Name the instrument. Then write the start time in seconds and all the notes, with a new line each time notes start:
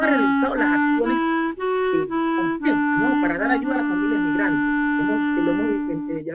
clarinet
0.00 C#4
0.54 D4
1.02 E4
1.56 F#4
2.07 E4
2.59 D4
3.36 C#4
3.61 D4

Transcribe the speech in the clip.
ha realizado las acciones completas, ¿no? Para dar ayuda a las familias migrantes. Hemos, lo hemos, ya